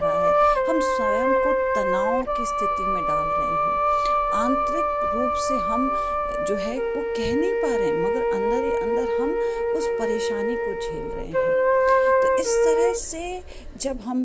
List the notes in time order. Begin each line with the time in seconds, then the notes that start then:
0.00 D5
0.54 C5
2.26 D5
6.75 A#4
11.33 C5
12.43 A#4